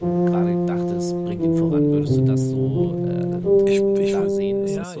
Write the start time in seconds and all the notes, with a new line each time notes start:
0.01 F3
1.38 E3
1.69 D3
2.08 C3
2.74 F3
3.44 G3